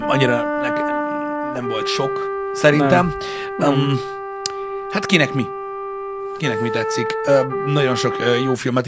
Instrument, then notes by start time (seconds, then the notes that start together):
trombone
0.00 D4
1.60 G4
6.42 A4
7.50 G4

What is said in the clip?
annyira ne, nem volt sok, szerintem. Nem. Um, hát kinek mi? kinek mi tetszik. Ö, nagyon sok ö, jó filmet,